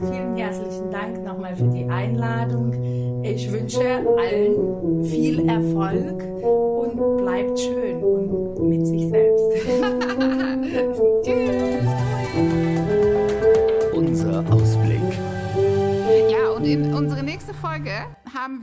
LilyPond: \new Staff \with { instrumentName = "tuba" } { \time 4/4 \tempo 4 = 112 fis2. b,4~ | b,2. b8 ais8 | gis8 fis8 e8 dis8 e4 fis4 | ais4 b2 g8 fis8 |
e4 a4 b4 c'4 | b8 a8 b4 b,4 e4 | gis4 a4 e4 a,4 | fis4 g4 a4 d4 | }